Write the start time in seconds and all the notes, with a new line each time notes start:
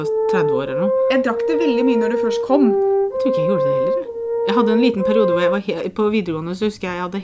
0.00 A4
0.63 C5
1.26 A#4
2.49 G4
3.10 C5
4.05 A#4
4.96 C5